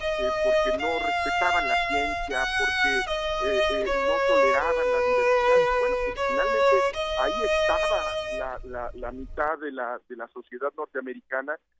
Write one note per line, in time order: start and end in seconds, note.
0.00 0.77 D#5
0.79 2.29 F5
2.29 3.06 F#5
3.06 3.83 D#5
3.86 4.60 C#5
4.60 6.14 B4
6.16 6.93 C#5
6.93 8.47 D#5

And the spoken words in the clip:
eh, porque no respetaban la ciencia, porque eh, eh, no toleraban la diversidad. Y bueno, pues finalmente ahí estaba la, la, la mitad de la, de la sociedad norteamericana